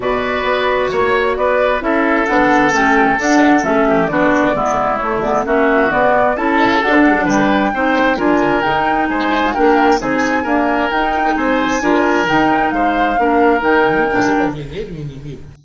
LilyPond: <<
  \new Staff \with { instrumentName = "flute" } { \time 4/4 \tempo 4 = 132 d''2 cis''4 d''4 | e''4 fis''4 g''4 fis''4 | e''4 d''2 cis''8 d''8 | e''4 d''4 a''4 fis''4 |
g''2 gis''4 g''4 | gis''4 g''4 gis''2 | g''4 gis''2 g''4 | f''2 g''2 | }
  \new Staff \with { instrumentName = "oboe" } { \time 4/4 b'2 cis''4 b'4 | a'1~ | a'8 g'8 fis'4 e'2 | fis'2 a'2 |
b'4 c''4 ais'2 | c''4 ais'4 gis'4 ais'4~ | ais'4 c''4 ais'2 | c''4 ais'2. | }
  \new Staff \with { instrumentName = "clarinet" } { \time 4/4 fis'1 | e'4 d'4 cis'4 d'4 | cis'4 d'4 b4 a8 b8 | cis'4 b4 e'4 d'4~ |
d'4 dis'4 f'4 dis'4~ | dis'4 d'4 dis'4 ais4 | dis'2 f'4 dis'4~ | dis'4 d'4 dis'4 d'4 | }
  \new Staff \with { instrumentName = "bassoon" } { \time 4/4 b,4 b4 ais4 b4 | cis'4 b4 a4 d'4 | a4 b4 gis4 a4 | ais4 b4 cis'4 d'4 |
g4 c'4 d'4 dis'4 | gis4 ais4 c'4 d'4 | dis'4 c'4 d'4 dis'4 | gis4 ais4 dis2 | }
>>